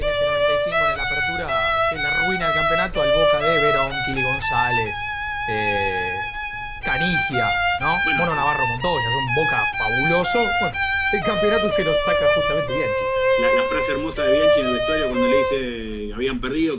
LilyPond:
\new Staff \with { instrumentName = "violin" } { \time 4/4 \tempo 4 = 123 d''4. e''8 fis''4 e''4 | fis''4 e''4 d''4 e''4 | fis''8 gis''8 a''4 gis''2~ | gis''2 g''4 f''4 |
g''4 a''4 ais''4 gis''4 | g''4 f''4 g''4 dis''4 | d''2 c''2~ | c''4 d''4 dis''4 c''4 | }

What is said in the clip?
en ese 95 en el apertura que le arruina el campeonato al Boca de Verón, Kili González, eh, Canigia, ¿no? Bueno. Mono Navarro Montoya, es un Boca fabuloso. Bueno, el campeonato se lo saca justamente Bianchi. La, la frase hermosa de Bianchi en el vestuario cuando le dice habían perdido,